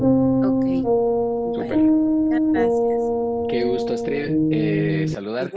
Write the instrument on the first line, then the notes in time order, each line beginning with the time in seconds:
tuba
0.00 C4
0.83 A#3
1.71 D#4
2.54 A#3
4.25 D#3